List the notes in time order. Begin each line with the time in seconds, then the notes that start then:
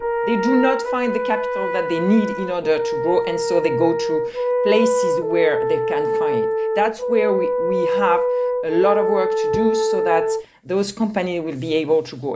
0.00 A#4
0.85 B4
2.61 A#4
4.34 B4
5.21 A4
6.98 B4
8.68 A4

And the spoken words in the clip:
they do not find the capital that they need in order to grow and so they go to places where they can find it. That's where we, we have a lot of work to do so that those companies will be able to grow.